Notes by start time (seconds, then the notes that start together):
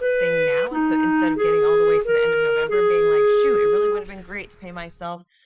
0.00 B4
0.71 D#4
1.36 G#4
2.04 A#4
2.68 G#4